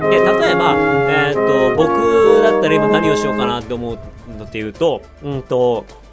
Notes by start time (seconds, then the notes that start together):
0.00 G#3 C4 G#4 D#5
0.20 F#3
0.42 F3 C#4 F5
0.67 D#3
0.89 C#3
1.32 G#3 C4 D#5
1.58 F#4
1.74 A#3 C#4 F4 C#5
2.21 G3 A#3 D#4
2.65 G#3 C5